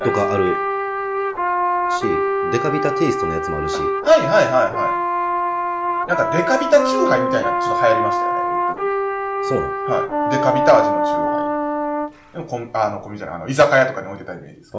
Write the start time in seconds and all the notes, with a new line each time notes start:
0.00 G4
1.36 F4
2.01 G4
4.04 E4
4.73 F4
6.08 E4
6.74 C4
7.41 F4
8.77 G4
10.09 D4